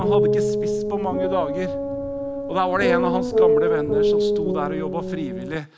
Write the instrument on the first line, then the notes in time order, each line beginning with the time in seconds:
tuba
0.00 G#3
1.11 C#4
2.80 B3
3.31 A3
3.87 G#3
4.42 F#3